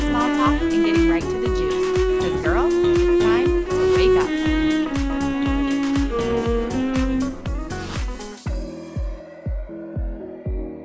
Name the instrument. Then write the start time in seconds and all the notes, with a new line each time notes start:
viola
0.00 D4
0.59 E4
1.23 F#4
2.43 F4
3.66 F#4
4.25 D#4
4.88 C#4
6.10 A#3
6.72 C4